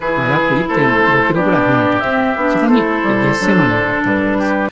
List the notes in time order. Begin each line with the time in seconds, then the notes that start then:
0.00 E3 E4 G#4 B4
0.68 A3 A4 C5
1.33 B3 D4 G4 D5
1.99 C4 E5
2.36 B3 D4
2.67 A3 E4 A4 C5
3.03 G3
3.39 F#3 D4
3.68 D3
4.05 G3 B4
4.38 G4